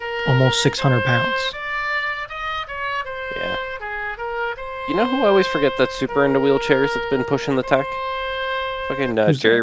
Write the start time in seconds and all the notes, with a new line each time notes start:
0.00 A#4
0.77 C5
1.52 D5
2.29 D#5
2.67 C#5
3.04 C5
3.80 G#4
4.17 A#4
4.56 C5
6.08 A#4
7.62 C5